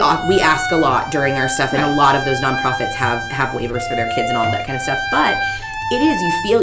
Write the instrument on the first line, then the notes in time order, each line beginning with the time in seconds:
violin
0.00 F#5
0.90 G5
3.74 F5
4.67 G5
5.61 A5